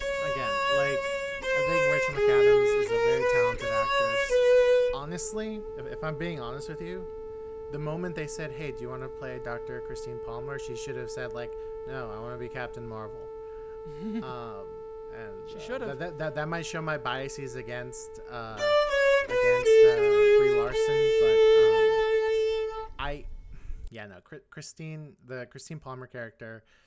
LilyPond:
\new Staff \with { instrumentName = "violin" } { \time 4/4 \tempo 4 = 84 cis''2 c''4 gis'4 | ais'8 b'8 cis''4 b'4 a'4~ | a'1~ | a'1~ |
a'1~ | a'1~ | a'2 d''8 cis''8 b'8 a'8 | gis'4 a'2. | }